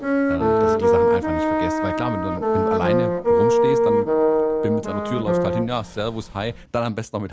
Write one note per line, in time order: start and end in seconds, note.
0.00 0.39 C#4
0.39 0.79 A3
0.80 1.20 A#3
1.21 2.40 D#4
2.40 2.80 A3
2.81 3.21 F3
3.24 4.04 A#3
4.04 4.82 D#3
4.82 5.23 G#3
5.25 5.66 F3